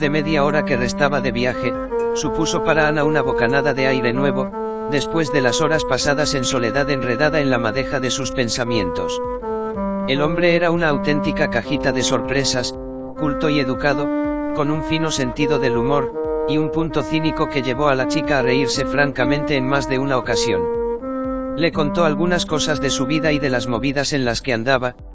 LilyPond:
\new Staff \with { instrumentName = "bassoon" } { \time 4/4 \tempo 4 = 80 g2 c'8 ais8 a4 | ais4 a8 g8 a4 b4 | c'2.~ c'8 b8~ | b8 a8 g8 f4 g4 c8~ |
c4. c'4 d'4 dis'8~ | dis'8 ais4 dis4 dis'4. | d'8 ais8 c'8 d'8 dis'4 ais4 | c'4 g4 c'2 | }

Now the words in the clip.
de media hora que restaba de viaje, supuso para Ana una bocanada de aire nuevo, después de las horas pasadas en soledad enredada en la madeja de sus pensamientos. El hombre era una auténtica cajita de sorpresas, culto y educado, con un fino sentido del humor, y un punto cínico que llevó a la chica a reírse francamente en más de una ocasión. Le contó algunas cosas de su vida y de las movidas en las que andaba,